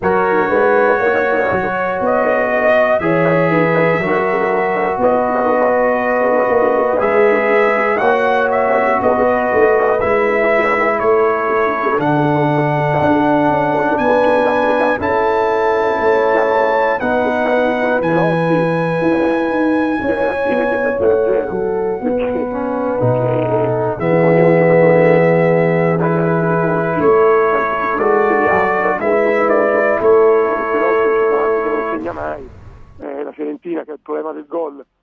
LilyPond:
<<
  \new Staff \with { instrumentName = "trumpet" } { \time 4/4 \tempo 4 = 60 cis''2 dis''4 e''4~ | e''4 dis''2 e''4 | fis''8 e''8 dis''4 e''4 cis''4 | fis''2 gis''4 a''4~ |
a''4 fis''4 gis''2~ | gis''4 fis''2. | e''2 b'4 cis''4 | d''4 e''8 d''8 cis''2 | }
  \new Staff \with { instrumentName = "horn" } { \time 4/4 ais'8 b'8 cis''4. dis''8 cis''8 b'8 | ais'4 b'2. | cis''4 b'2 a'4~ | a'2 b'4 a'4 |
cis''4 b'2. | cis''4. a'8 b'4. a'8 | gis'2. a'4~ | a'4 b'4 a'2 | }
  \new Staff \with { instrumentName = "trombone" } { \time 4/4 fis'2. gis'4 | fis'2. gis'4 | fis'2 e'2 | d'2. e'4~ |
e'4 dis'4 e'2~ | e'2~ e'8 cis'8 dis'4 | b2 e'2 | fis'4 e'2. | }
  \new Staff \with { instrumentName = "tuba" } { \time 4/4 fis8 gis8 ais8 fis8 b4 e4 | fis4 b4. ais8 gis4 | ais4 b8 a8 gis4 a4 | d4 d'8 cis'8 b4 cis'4 |
a4 b4 e4 e'8 dis'8 | cis'8 b8 a8 fis8 b4 b,4 | e2. a4 | gis8 fis8 gis4 a2 | }
>>